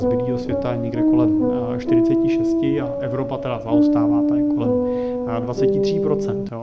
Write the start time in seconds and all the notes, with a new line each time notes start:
0.00 B3
0.48 C#4
0.94 D#4
1.39 B3
1.87 E4
2.77 C#4
3.68 D4
4.62 B3
5.56 G3